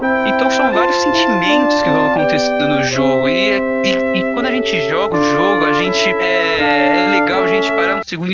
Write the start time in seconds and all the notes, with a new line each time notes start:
0.00 C4 E4 C5 G5
0.72 F4 A5
1.11 E4
1.43 D4 D5
1.84 C4
2.17 B3 G4 G5
2.90 C4 C5 E5
4.37 C#4 A4
5.10 D4 F4 D5
5.83 C#4 E4 E5
6.57 D4 F5
7.30 A3 C#4 E5